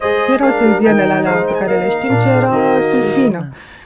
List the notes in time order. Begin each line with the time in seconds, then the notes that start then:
0.00 G#3 G#4 C5 D#5
0.41 D4 A#4 F5
0.63 G3
0.83 D#3 D#4 G5
1.23 G#3 C5 F5
1.47 G5
1.54 G#5
1.67 A#3 A#4 F5
2.08 A#2 D4
2.31 G#4
2.48 D#3 A#3 F#4 D#5